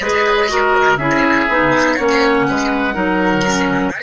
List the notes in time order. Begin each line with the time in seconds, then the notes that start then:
0.00 G#3 G#4 B4 D#5
0.48 F#4 A#4
0.97 C#4 E4 G#4 E5
1.48 B3 D#4
1.95 A#3 C#4 C#5 F#5
2.48 G#3 B4
2.93 F#3 D#4 A#4
3.46 C#4